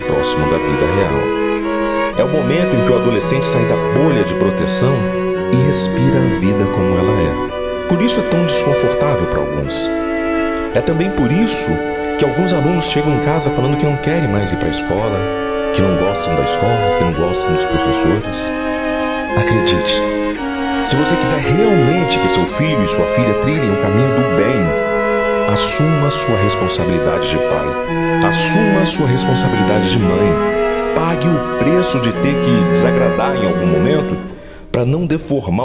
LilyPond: <<
  \new Staff \with { instrumentName = "violin" } { \time 4/4 \tempo 4 = 56 b'4. cis''8 dis''4 cis''4~ | cis''2 b'4 d''4~ | d''4 e''4 fis''2~ | fis''2. f''4 |
fis''4 gis''2 fis''4 | f''4 dis''4 e''2~ | e''4 dis''4 gis''4 fis''4 | e''4 dis''4 cis''2 | }
  \new Staff \with { instrumentName = "violin" } { \time 4/4 fis'4 gis'8 ais'8 b'2~ | b'4 ais'4 fis'4 b'4~ | b'4 a'2.~ | a'2 d''4. b'8 |
cis''4 dis''4 c''4 ais'4 | gis'8 ais'8 c''4 cis''4 b'4 | cis''4 b'2 ais'4 | gis'4 fis'4 gis'4 fis'4 | }
  \new Staff \with { instrumentName = "viola" } { \time 4/4 dis'4 e'4 fis'4 gis'4 | fis'4. e'8 d'4 fis'4~ | fis'4 e'4 d'2~ | d'2 a'4 gis'4 |
fis'8 e'8 dis'4 f'8 dis'8 cis'8 dis'8 | f'8 fis'8 gis'2. | fis'2 e'8 dis'8 cis'4 | b2. ais4 | }
  \new Staff \with { instrumentName = "cello" } { \time 4/4 b8 ais8 gis4 fis4 e4 | fis4 fis,4 b,4 b4~ | b4 cis'4 d'2 | d4 d'4 cis'4 b4 |
ais4 c'4 gis4 ais8 c'8 | cis'4 gis4 cis'4 gis4 | ais4 b4 e4 fis4 | gis8 ais8 b4 f4 fis4 | }
>>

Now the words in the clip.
próximo da vida real. É o momento em que o adolescente sai da bolha de proteção e respira a vida como ela é. Por isso é tão desconfortável para alguns. É também por isso que alguns alunos chegam em casa falando que não querem mais ir para a escola, que não gostam da escola, que não gostam dos professores. Acredite, se você quiser realmente que seu filho e sua filha trilhem o caminho do bem, assuma sua responsabilidade de pai Assuma sua responsabilidade de mãe. Pague o preço de ter que desagradar em algum momento para não deformar